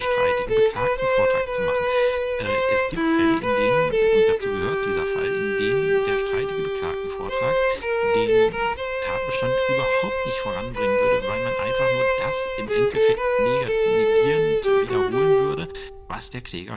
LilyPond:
\new Staff \with { instrumentName = "violin" } { \time 4/4 \tempo 4 = 123 b'4 a'8 b'8 c''4 b'4~ | b'4 c''4 e'4 b'4 | a'4 g'2.~ | g'2. c''4 |
ais'4 a'8 ais'8 c''2~ | c''2 b'4 c''4~ | c''2 gis'8 a'8 b'4 | a'2 g'8 fis'8 g'4 | }